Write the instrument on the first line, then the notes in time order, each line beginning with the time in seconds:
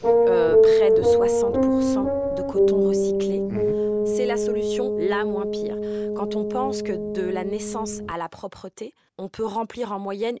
tuba
0.03 A#3
0.51 A3
1.02 A#3
1.53 C4
2.03 C#4
2.54 G3
3.53 G#3